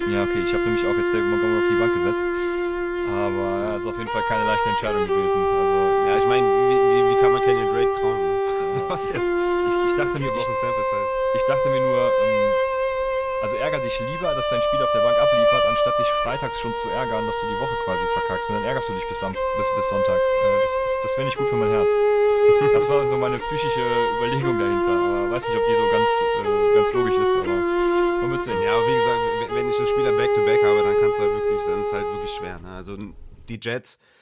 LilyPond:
\new Staff \with { instrumentName = "violin" } { \time 4/4 \tempo 4 = 59 f'1 | ais'8. gis'16 g'2.~ | g'4 f'4 c''2~ | c''2 d''2 |
ais'2. c''4~ | c''4 gis'2 ais'4 | f'4 ais'4 gis'8 fis'8 f'4 | ais'4 gis'2. | }